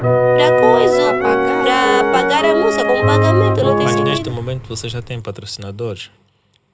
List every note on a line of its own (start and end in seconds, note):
0.00 0.60 B2
0.00 1.18 B3
0.00 1.80 F#4
0.00 0.91 D#5
0.60 1.21 B3
0.91 1.20 E5
1.18 1.81 A#3
1.18 2.98 C#4
1.18 2.38 F#5
1.80 2.12 G#3
1.80 2.38 A#4
2.12 2.39 F#3
2.38 2.99 G#3
2.38 3.28 G#4
2.38 3.58 D#5
3.00 3.60 G#2
3.00 3.59 C4
3.29 3.59 F#4
3.59 4.20 C#3
3.59 4.19 G#3
3.59 4.21 F4
3.59 4.22 C#5